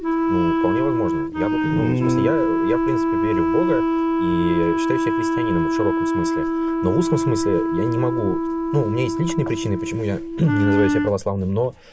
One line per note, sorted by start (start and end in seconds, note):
0.00 1.30 E4
1.30 1.96 D#4
1.96 10.44 E4
10.44 11.09 D4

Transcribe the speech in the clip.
Ну, вполне возможно. Я бы, ну, в смысле, я, я, в принципе, верю в Бога и считаю себя христианином в широком смысле. Но в узком смысле я не могу... Ну, у меня есть личные причины, почему я не называю себя православным, но